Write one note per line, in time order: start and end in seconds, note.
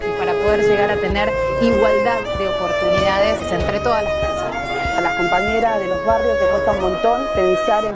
0.01 1.14 G#4
1.14 2.24 C5
2.24 3.38 D5
3.40 4.51 D#5
4.51 5.64 F5
5.67 6.80 C#5
6.80 7.91 D#5